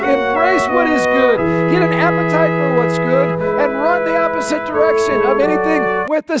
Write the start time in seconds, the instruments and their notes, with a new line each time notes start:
0.00 tuba A#3, trombone F#4, horn C#5, trumpet F#5
0.35 trumpet E5
0.68 tuba B3, horn B4, trumpet D#5
1.36 tuba E3, trombone G#4, trumpet E5
3.38 tuba G#3, trombone E4, trumpet B4
4.72 tuba A3, horn A4, trumpet C#5
5.09 tuba G#3
5.40 tuba F#3, trombone F#4, trumpet D5